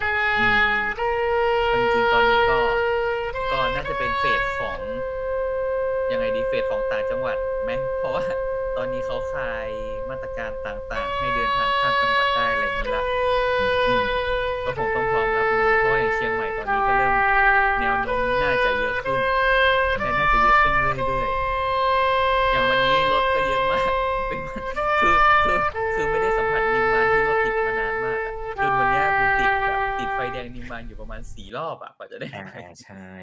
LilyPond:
\new Staff \with { instrumentName = "oboe" } { \time 4/4 \tempo 4 = 63 gis'4 ais'2~ ais'8 c''8 | cis''4 c''2.~ | c''2.~ c''8 cis''8~ | cis''4. b'2 a'8~ |
a'4. g'4. b'4 | c''4 d''4 c''2~ | c''2 d''4 a'4~ | a'2 g'2 | }